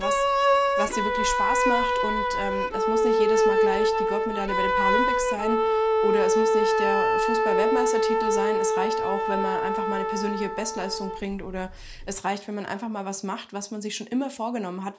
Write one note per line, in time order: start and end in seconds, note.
0.00 0.90 C#5
0.91 2.70 B4
2.70 4.47 A4
4.47 5.36 B4
5.36 11.19 A4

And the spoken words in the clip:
was, was dir wirklich Spaß macht und ähm, es muss nicht jedes Mal gleich die Goldmedaille bei den Paralympics sein oder es muss nicht der Fußball-Weltmeistertitel sein. Es reicht auch, wenn man einfach mal eine persönliche Bestleistung bringt oder es reicht, wenn man einfach mal was macht, was man sich schon immer vorgenommen hat,